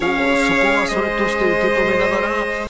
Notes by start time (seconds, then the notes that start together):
0.00 C#4 G#4 C#5 F5
0.88 G#3 C5 D#5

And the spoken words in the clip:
そこはそれとして受け止めながら、